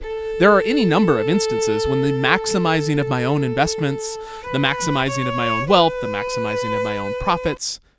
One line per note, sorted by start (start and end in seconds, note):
0.02 4.42 A4
4.42 5.05 B4
5.06 5.67 C#5
5.67 7.56 B4